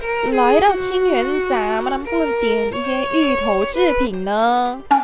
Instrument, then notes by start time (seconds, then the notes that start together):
violin
0.00 A#4
0.32 G#4
0.67 F#4
2.05 A#4
2.71 C#5
3.73 B4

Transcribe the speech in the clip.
来到清源，咱们能不能点一些芋头制品呢？